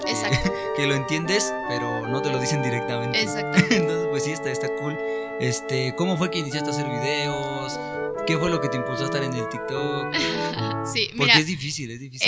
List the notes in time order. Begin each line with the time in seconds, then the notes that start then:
0.00 D4 F#4 D5 A#5
0.41 A#3 G4
0.61 A3
0.82 G3
0.93 A#3
1.00 G3
1.23 C4 D#5 A5
1.62 D4 F#4 D5
1.86 C5
2.03 G3 D4 A#4 G5
3.23 D3 A4 F5
3.68 A3 C#4 E5
6.49 D3 D4 F#5
7.31 D4
7.50 C#4
7.72 B3 B4
7.93 A3
8.13 G#3 E4 E5
8.51 D5
8.94 E3 G#4
9.33 A3 A4 C#5
9.54 B4
9.74 D3 F#4
10.13 E3 E4 G#4
10.33 D4
10.55 A2 C#4 E4 A4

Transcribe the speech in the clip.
que- Exacto. Que, lo entiendes, pero no te lo dicen directamente. Exactamente. Entonces, pues sí, está, está cool. Este, ¿cómo fue que iniciaste a hacer videos? ¿Qué fue lo que te impulsó a estar en el TikTok? Sí, Porque mira, es difícil, es difícil.